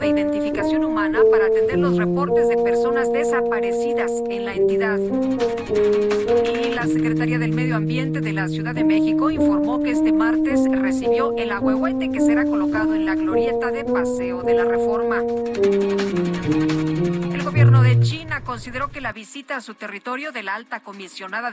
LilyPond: \new Staff \with { instrumentName = "tuba" } { \time 4/4 \tempo 4 = 106 d'4 dis'4 a4 f4 | ais1 | g4 c'8 ais8 gis4 ais4 | dis2.~ dis8 dis'8~ |
dis'8 d'4 dis'4 c'4 ais8~ | ais8 c'4 d'4 dis'4 ais8~ | ais8 b4 ais2 g8~ | g8 f8 dis4 f4 ais,4 | }